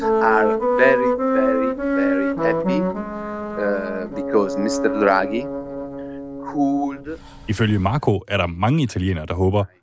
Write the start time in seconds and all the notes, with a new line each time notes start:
0.00 A3
0.58 B3
1.17 C4
1.76 C#4
2.36 E3
2.63 F#3
2.93 G#3
4.10 C#3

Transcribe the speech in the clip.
are very, very, very happy uh, because Mr. Draghi could Ifølge Marco er der mange italienere, der håber,